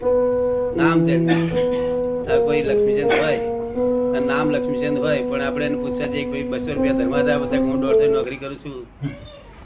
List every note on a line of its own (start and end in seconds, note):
0.01 0.75 B3
0.75 1.50 E3
1.50 2.25 B3
2.28 2.64 A#3
2.64 3.02 G#3
3.02 3.74 A#3
3.74 6.74 B3
6.76 7.12 C4
7.12 7.49 B3
7.50 7.87 C4
7.87 8.24 A3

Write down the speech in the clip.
નામ જૈન. આ કોઈ લક્ષ્મીચંદ હોય અને નામ લક્ષ્મીચંદ હોય પણ આપણે એને પૂછવા જઈએ કે ભાઈ બસો રૂપિયા ધર્માદા બતા હું દોઢસો નોકરી કરું છું?